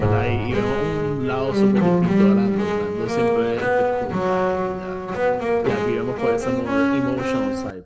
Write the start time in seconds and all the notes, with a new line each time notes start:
0.00 G#2
0.53 G#3
1.52 G3
1.80 F3
2.07 G3
2.57 G#3
3.07 A#3
3.60 B3
4.11 F#3
5.14 B3
5.39 A#3
5.67 G#3
6.17 A#3
6.41 C4
6.65 C#4
7.18 C4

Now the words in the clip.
¿verdad? Y, vemos un lado súper distinto de Lando. Lando siempre es este cool guy y ya. Y aquí vemos pues ese more emotional side,